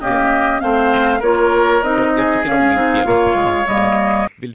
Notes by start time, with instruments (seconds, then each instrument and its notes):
0.00 clarinet A#3, bassoon C#4, oboe G4, flute D#5
0.59 bassoon A3, clarinet C4, oboe C5, flute F5
1.19 bassoon A#3, clarinet F4, oboe A#4, flute C#5
1.82 bassoon C4, clarinet D#4, flute D#5
2.16 oboe G#4
2.45 clarinet C#4, bassoon C#4, flute F5
2.74 bassoon C4, clarinet D#4
3.03 bassoon A#3, clarinet F4, oboe C#5
3.34 bassoon G#3
3.66 bassoon G3, clarinet A#3, flute D#5